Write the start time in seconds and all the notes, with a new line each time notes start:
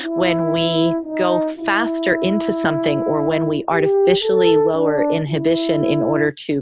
0.00 E4
1.03 D#4
1.57 E4
3.69 G4
4.20 A4
4.72 D4
5.28 E4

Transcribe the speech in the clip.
when we go faster into something or when we artificially lower inhibition in order to